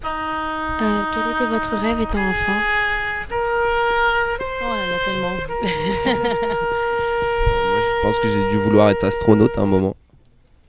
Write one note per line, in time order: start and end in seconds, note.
0.03 2.15 D#4
2.15 3.24 G#4
3.30 4.38 A#4
4.38 5.47 C5
5.48 9.82 A#4